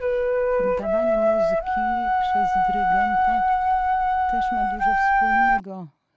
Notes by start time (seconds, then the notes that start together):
0.00 B4
0.81 E5
1.60 F#5
4.78 G5